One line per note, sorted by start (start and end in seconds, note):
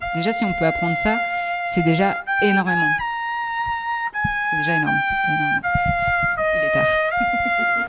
0.00 2.25 F5
2.26 2.63 G5
2.65 2.99 G#5
2.99 4.11 A#5
4.12 4.85 G#5
4.85 5.60 G5
5.62 6.36 F5
6.36 7.11 D#5
7.11 7.86 F5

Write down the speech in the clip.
Déjà, si on peut apprendre ça, c'est déjà énormément. C'est déjà énorme. énormément. Il est tard.